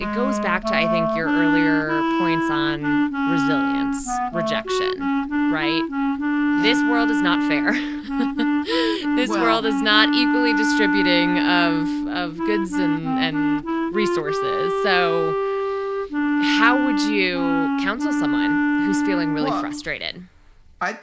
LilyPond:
\new Staff \with { instrumentName = "clarinet" } { \time 4/4 \tempo 4 = 97 gis4 a4 d'4 e'4~ | e'8 d'8 cis'4. b8 a8 fis'8 | cis'8 d'8 e'8 cis'8 d'2~ | d'4 cis'8 d'8 e'8 d'8 e'8 cis'8 |
d'1 | e'8 d'8 c'8 d'8 e'8 f'8 g'4~ | g'2 d'2 | cis'4 d'2. | }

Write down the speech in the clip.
it goes back to i think your earlier points on resilience rejection right yeah. this world is not fair this well, world is not equally distributing of of goods and and resources so how would you counsel someone who's feeling really well, frustrated? I'd